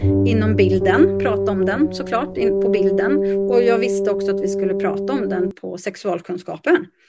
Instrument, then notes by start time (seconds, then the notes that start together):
tuba
0.00 G2
0.79 G3
1.57 F#3
2.38 G3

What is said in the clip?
inom bilden, prata om den såklart in på bilden. Och jag visste också att vi skulle prata om den på sexualkunskapen.